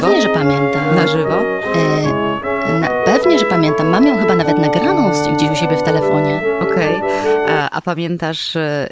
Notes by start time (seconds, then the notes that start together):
0.00 C4 D#4 G#4 D#5
0.39 C#4 F5
0.81 A#3 A#4
1.23 F#3 D#5
1.63 G#3 C4 G#4
1.80 F#4
2.01 C#3 G#3 E4 C#5
2.41 C#4 G#4 E5
2.64 A4
2.81 B3 F#4 B4 D#5
3.01 A3
3.22 G#3 E4 E5
3.61 A3 A4 C#5
3.81 B3
4.00 C#4 E5
4.19 A3
4.42 D4 F#5
4.83 D3
5.24 D4
5.45 C#4
5.61 B3 B4
5.83 A3
6.00 G3 E5
6.40 A3 C#4 A4
6.61 G3
6.82 F#3 D4 D5
7.01 G3 B4 E5
7.22 A3 A4 F#5
7.43 G4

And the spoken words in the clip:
Pewnie, że pamiętam. Na żywo? E, na, pewnie, że pamiętam. Mam ją chyba nawet nagraną gdzieś u siebie w telefonie. Okej. A, a pamiętasz,